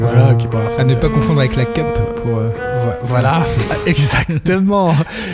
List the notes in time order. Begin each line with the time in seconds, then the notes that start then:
0.00 A#2
0.52 A#3
1.03 A3
1.53 A#3
2.56 B3
3.09 C4
3.32 A#3
3.59 G#3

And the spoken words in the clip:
voilà, qui À ne pas confondre avec la cup pour. euh, Vo- Voilà, exactement.